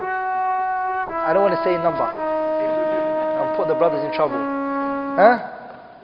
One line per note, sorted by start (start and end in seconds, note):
0.00 1.07 F#4
1.08 2.15 E4
2.15 4.28 D#4
4.28 5.35 C#4